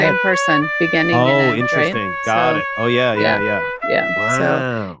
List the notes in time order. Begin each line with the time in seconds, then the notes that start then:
0.02 B4
0.32 C#5
0.61 D5
1.24 E5
1.59 D5
1.92 C#5
3.14 B4
3.81 E5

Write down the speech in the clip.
same person beginning and Oh, end, right? interesting. Got So, it. Oh yeah, yeah, yeah. Yeah. So Wow.